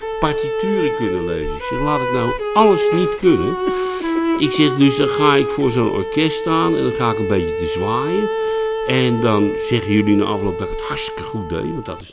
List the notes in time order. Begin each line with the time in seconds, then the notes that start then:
0.00 A4
1.60 B4
2.38 G#4
3.23 F#4
4.02 E4
4.42 F#4
4.80 G#4
5.61 A4